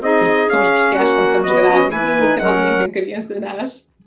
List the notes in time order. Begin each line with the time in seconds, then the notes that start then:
0.00 C4 D#4 G#4 D#5
0.47 C#4 F5
0.94 A#3 F#4 F#5
1.42 B3 D#5
1.68 C#4
1.89 E3 E4 B4 G#5
2.17 D#4
2.39 F#3 C#4 A#4 F#5